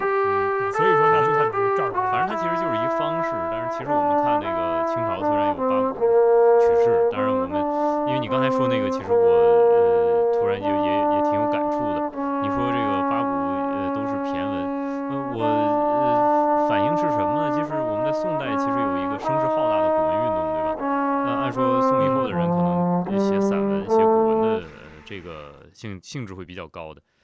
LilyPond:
\new Staff \with { instrumentName = "trombone" } { \time 4/4 \tempo 4 = 78 g'4 a'4 g'8 fis'8 e'4~ | e'4 d'8. e'4 d'8 c'8 ais16~ | ais4~ ais16 c'8 d'4 c'4 ais16~ | ais4.~ ais16 d'2 cis'16~ |
cis'1 | d'2. dis'4 | cis'4 dis'2 cis'4 | c'4 f4 g4 a4 | }